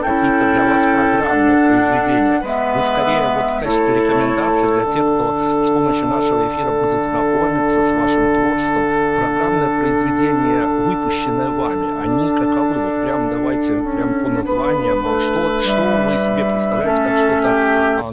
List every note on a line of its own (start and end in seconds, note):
0.00 1.22 C#4
0.00 1.22 E4
0.00 2.40 A4
0.00 1.22 G5
1.22 2.42 D4
1.22 2.45 F#5
2.41 3.62 G#3
2.41 3.63 B3
2.41 3.60 B4
2.41 3.63 E5
3.63 4.83 A3
3.63 4.83 E4
3.63 14.44 A4
3.63 4.82 C#5
4.82 12.04 D3
4.82 16.82 D4
4.82 15.62 F#5
12.04 13.84 D4
13.84 14.44 C#4
14.44 15.03 B3
14.44 16.85 B4
15.03 15.63 A3
15.63 16.84 G3
15.63 18.02 E5
16.82 18.02 A3
16.82 18.02 C#4
16.82 17.42 A4
17.42 18.02 G4